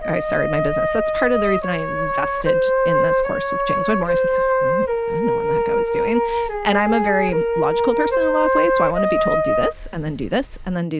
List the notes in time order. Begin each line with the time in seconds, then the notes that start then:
0.00 D#5
1.61 C#5
2.44 C5
3.23 C#5
4.07 C5
4.87 A#4
6.49 G#4
7.31 A#4
8.11 C5
8.92 D#5